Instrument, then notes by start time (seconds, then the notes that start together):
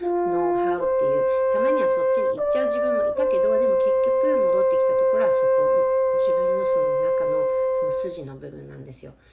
horn
0.00 F4
0.79 C5
2.37 D5
3.15 C5